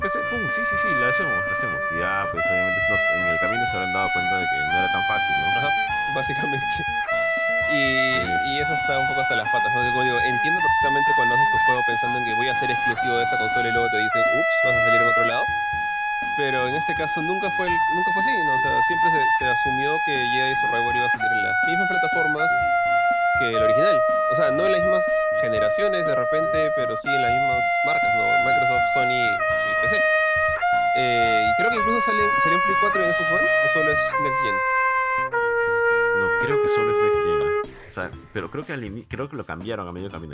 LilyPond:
\new Staff \with { instrumentName = "trumpet" } { \time 4/4 \tempo 4 = 51 d''2 e''4 fis''4 | g''4 gis''4 e''4 fis''4 | gis''4 a''4 gis''4 fis''4 | e''4 gis''2 a''4~ |
a''8 gis''4. fis''4 f''4 | dis''2. f''4~ | f''4 dis''4 f''4 cis''4 | dis''4 c''4 ais'4 gis'4 | }